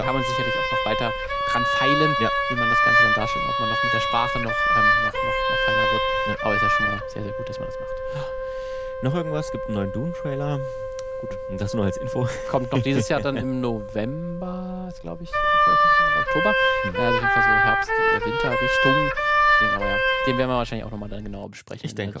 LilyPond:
\new Staff \with { instrumentName = "oboe" } { \time 4/4 \tempo 4 = 94 c''2 cis''2 | d''4 cis''2 d''4 | c''2 d''4 c''4~ | c''1~ |
c''1~ | c''1 | d''4. c''4 b'8 g'4 | a'8 ais'8 c''4 d''4 c''4 | }